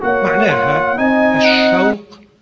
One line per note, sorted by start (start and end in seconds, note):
0.00 0.97 A#3
0.00 0.48 F#4
0.00 0.99 C#5
0.00 0.98 F#5
0.50 0.96 F4
0.96 1.94 C4
0.96 1.93 D#4
0.96 1.94 D#5
0.96 1.44 G#5
1.44 1.92 F#5